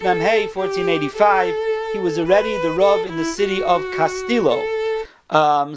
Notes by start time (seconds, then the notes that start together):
0.00 A4
0.57 G4
1.13 A4
2.25 B4
2.78 A4
3.08 E4
3.36 F#4
4.49 A4